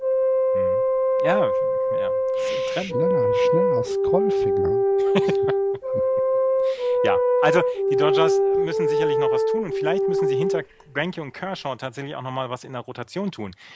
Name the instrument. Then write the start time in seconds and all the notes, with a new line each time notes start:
horn
0.00 C5
2.89 B4
3.85 G4
5.82 C5
6.77 B4
7.74 G4
8.68 A4
9.68 G4